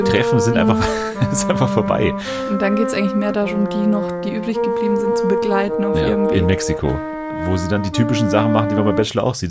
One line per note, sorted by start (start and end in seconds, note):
0.00 0.56 A#3
0.56 1.13 A3
1.13 2.23 G3
2.23 3.37 C4
3.42 4.52 F3
4.52 5.66 A#3
5.66 6.79 D#3
6.82 7.91 D#4
7.91 9.04 D4